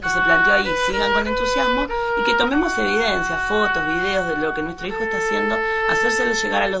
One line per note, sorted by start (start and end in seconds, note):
0.02 0.64 F#4
0.64 0.92 B4
0.92 1.24 A#4
1.25 1.88 B4
1.88 2.51 A#4
2.51 4.88 F#4
4.89 6.77 A4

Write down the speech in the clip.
que se planteó ahí, sigan con entusiasmo y que tomemos evidencia, fotos, videos de lo que nuestro hijo está haciendo, hacérselo llegar a los